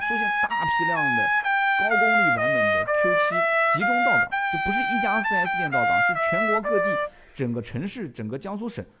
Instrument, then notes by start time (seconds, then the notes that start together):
trumpet
0.00 G#5
0.49 A#5
0.96 G#5
1.43 G5
1.89 F5
2.37 D#5
2.86 D5
3.31 E5
3.80 F5
4.31 G5
5.24 A5
5.45 G5
5.71 F5
6.15 E5
6.63 D5